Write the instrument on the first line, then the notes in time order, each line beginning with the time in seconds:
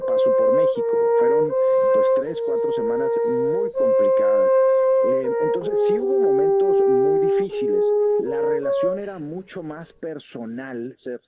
horn
0.00 C5
0.75 A#4
1.49 C5
2.25 A#4
3.73 C5
5.23 A#4
5.61 G#4
5.98 G4
7.49 G#4
8.25 A#4
8.62 C#5